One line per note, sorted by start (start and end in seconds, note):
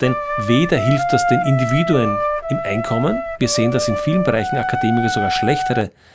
0.00 0.73 D5
0.74 0.97 E5
0.97 1.44 F5
1.44 1.92 E5
1.92 2.40 D5
2.41 3.38 E5
3.40 4.36 D5
4.36 5.81 F#5